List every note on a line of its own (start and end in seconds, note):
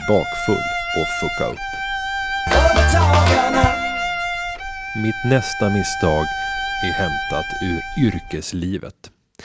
0.00 1.52 F5
1.56 3.06 G5
3.06 4.57 F5
4.59 8.36 G5